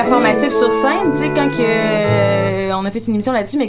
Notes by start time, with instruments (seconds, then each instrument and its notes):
0.00 tuba G#3, trombone B3, horn E4, trumpet E5
0.26 trumpet D5
0.49 tuba A3, trombone A3, trumpet C#5
1.00 tuba D3, horn F#4, trumpet B4
1.52 tuba E3, trombone G#3, horn E4
1.78 horn D4
2.01 tuba A2, trombone E3, horn C#4, trumpet A4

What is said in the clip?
performatif sur scène, tu sais, quand que, euh, on a fait une émission là-dessus, mais